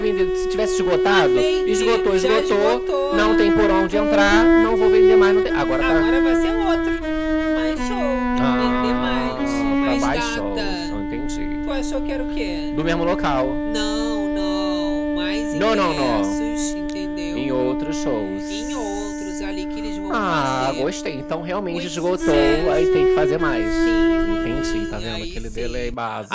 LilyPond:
\new Staff \with { instrumentName = "viola" } { \time 4/4 \tempo 4 = 77 fis'1 | e'4 d'8 e'8 fis'4 e'4~ | e'4 dis'4 b2 | cis'4 d'2.~ |
d'1~ | d'1~ | d'1~ | d'8 e'8 fis'4 e'2 | }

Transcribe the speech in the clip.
vender? Se tivesse esgotado, vende, esgotou, esgotou, esgotou. não tem por onde entrar, não vou vender mais, não tem. Agora tá Agora vai ser outro. Mais show. ah, Vender mais. pra Mais mais data. shows. Entendi. Tu achou que era o quê? Do mesmo local, Não, não. Mais Não, não, não. ingressos, entendeu? em outros shows. Em outros ali que eles vão Ah, fazer. gostei. Então realmente Muito esgotou, sucesso. aí tem que fazer mais. Sim. Entendi, tá vendo? Aquele sim. delay básico.